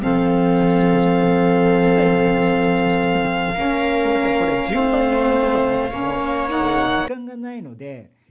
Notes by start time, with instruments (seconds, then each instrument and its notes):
0.00 cello F3, saxophone C4, viola A4, violin F5
3.53 cello A#3, saxophone C#4, viola A#4
4.71 cello A3, saxophone C4, viola C5
5.89 cello A#3, saxophone C#4, viola C#5
6.48 saxophone D#4, violin F#5